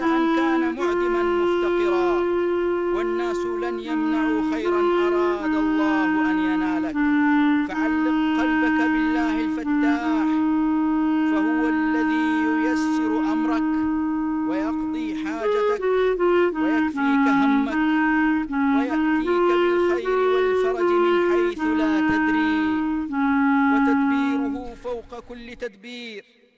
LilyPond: \new Staff \with { instrumentName = "clarinet" } { \time 4/4 \tempo 4 = 78 e'4 f'2.~ | f'4 dis'4 f'4 dis'4~ | dis'4 d'4 dis'2~ | dis'8 d'8 dis'2.~ |
dis'1 | gis'8 fis'8 f'8 dis'8 cis'4 dis'4 | cis'8 dis'8 f'4 fis'4 f'4 | dis'2 cis'2 | }